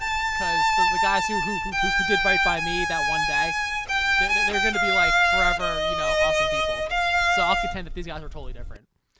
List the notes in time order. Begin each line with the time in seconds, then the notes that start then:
0.00 A5
1.71 G5
2.56 G#5
3.88 G5
4.29 G#5
4.52 G5
4.73 F5
5.59 D#5
6.89 F5